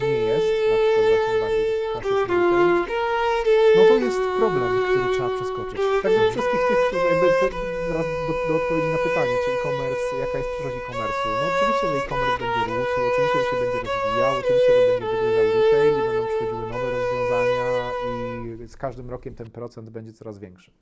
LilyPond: \new Staff \with { instrumentName = "violin" } { \time 4/4 \tempo 4 = 104 a'2.~ a'8 g'8 | f'4 ais'4 a'4 fis'4~ | fis'2 g'8 a'8 b'4 | c''4 b'2.~ |
b'2. cis''4~ | cis''4 b'8 ais'8 b'2 | cis''4 b'4 a'2~ | a'4 b'2. | }